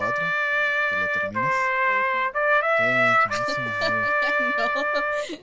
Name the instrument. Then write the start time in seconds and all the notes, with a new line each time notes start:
trumpet
0.00 D5
1.34 C5
2.34 D5
2.61 E5
3.29 D5